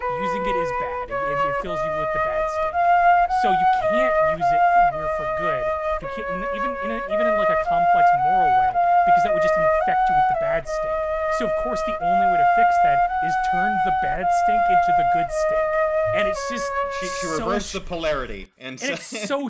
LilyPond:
\new Staff \with { instrumentName = "flute" } { \time 4/4 \tempo 4 = 110 b'2 cis''4 dis''4~ | dis''4 f''4 fis''4 dis''4 | f''4 dis''2 cis''4~ | cis''4 dis''4 f''4 fis''4 |
f''4 dis''4 fis''4 e''8 dis''8~ | dis''2 f''2 | fis''2 f''2 | dis''2 cis''2 | }